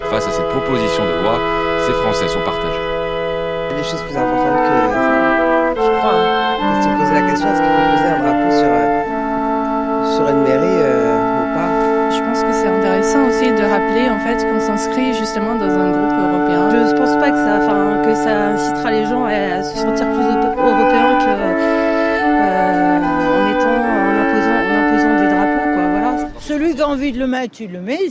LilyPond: <<
  \new Staff \with { instrumentName = "flute" } { \time 4/4 \tempo 4 = 73 e''1~ | e''4 fis''4 e''4 fis''4 | a''4 g''4 f''4 e''4~ | e''1~ |
e''2. fis''4~ | fis''1 | e''8 fis''8 g''4 e''4 fis''4 | g''2 fis''2 | }
  \new Staff \with { instrumentName = "oboe" } { \time 4/4 b'1~ | b'4. a'8 g'4 c''4~ | c''8 a'8 ais'4 a'2~ | a'1~ |
a'1~ | a'1~ | a'4 b'4 a'2 | b'4 a'2. | }
  \new Staff \with { instrumentName = "clarinet" } { \time 4/4 gis'1~ | gis'4 dis'4 e'4 a'4 | d'2. cis'4~ | cis'1~ |
cis'2. d'4~ | d'1 | cis'4 d'4 e'4 d'4~ | d'4 e'4 d'2 | }
  \new Staff \with { instrumentName = "bassoon" } { \time 4/4 e1~ | e4 b4 c'8 b8 a4 | g8 fis8 e4 d4 a4~ | a1~ |
a2. d4~ | d1 | a4 b4 cis'4 d'4 | b4 cis'4 d'2 | }
>>